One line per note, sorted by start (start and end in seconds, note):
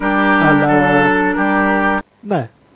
0.00 0.67 G3
0.00 2.01 D4
0.00 0.67 G4
0.00 0.67 A#4
0.67 1.36 F#3
0.67 1.35 A4
0.67 1.33 A4
1.33 2.01 G3
1.33 2.01 G4
1.33 2.00 A#4